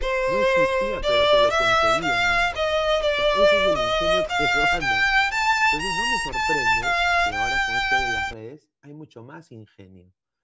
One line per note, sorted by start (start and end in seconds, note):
0.01 1.02 C5
1.02 1.50 D5
1.50 2.00 E5
2.02 2.52 F5
2.55 3.02 D#5
3.02 3.75 D5
3.75 4.25 D#5
4.29 4.79 F5
4.80 5.31 G5
5.31 5.79 A5
5.79 6.29 A#5
6.32 6.82 A5
6.82 7.31 F5
7.31 8.32 G5